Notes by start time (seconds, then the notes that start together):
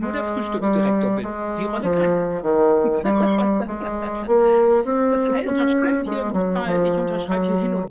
0.01 G#3
0.60 G3
1.22 G#3
1.82 F3
2.42 D#3
3.02 G3
3.67 G#3
4.26 A#3
4.84 C4
5.44 C#4
6.05 G#3
6.33 F#3
6.66 F3
7.27 F#3